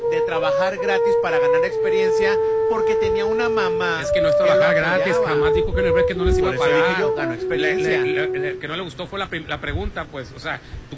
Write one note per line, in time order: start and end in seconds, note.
0.00 0.31 A#4
0.31 0.40 B4
0.40 0.72 C#5
0.76 0.84 B4
0.84 1.26 A#4
1.26 1.68 B4
1.68 4.01 A4
4.02 4.86 D5
4.87 5.06 C#5
5.06 5.27 B4
5.27 5.69 A4
5.72 6.13 B4
6.13 6.52 F#4
6.52 6.94 B4
6.98 7.17 A4
7.17 7.36 E4
7.36 8.63 F#4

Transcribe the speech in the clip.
de trabajar gratis para ganar experiencia porque tenía una mamá. Es que no es trabajar gratis, jamás dijo que no que no les iba Por a pagar. dije yo, ganó experiencia. Le- le- le- que no le gustó fue la, la pregunta, pues, o sea, tú